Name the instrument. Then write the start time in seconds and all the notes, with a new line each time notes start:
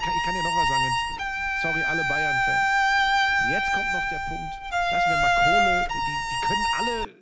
violin
0.00 A#5
1.18 G5
4.71 F5
5.88 A#5